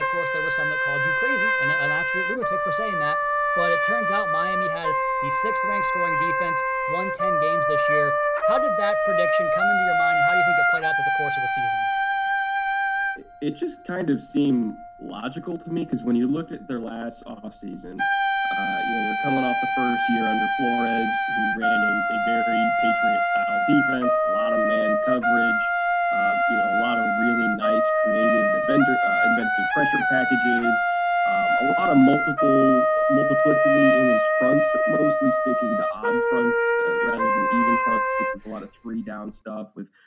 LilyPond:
\new Staff \with { instrumentName = "trumpet" } { \time 4/4 \tempo 4 = 50 c''2 d''2 | c''2 d''4 dis''4 | f''4 g''2 f''4~ | f''2. g''4~ |
g''2 f''2 | dis''4 f''2 dis''4 | f''8 fis''16 gis''16 fis''8 f''4. dis''4~ | dis''2 ais'4 c''4 | }